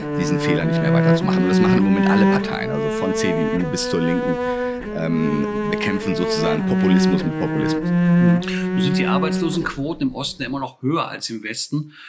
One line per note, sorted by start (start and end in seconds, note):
0.00 0.60 D3
0.62 1.21 E3
1.21 1.81 F#3
1.81 2.40 G3
2.40 3.60 A3
3.61 4.81 B3
4.84 6.01 G#3
6.01 6.58 A3
6.58 7.18 F#3
7.22 7.82 D#3
7.82 8.41 F3
8.41 9.61 F#3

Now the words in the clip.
diesen Fehler nicht mehr weiterzumachen. Und das machen im Moment alle Parteien, also von CDU bis zur Linken, ähm, bekämpfen sozusagen Populismus mit Populismus. Mhm. Nun sind die Arbeitslosenquoten im Osten immer noch höher als im Westen.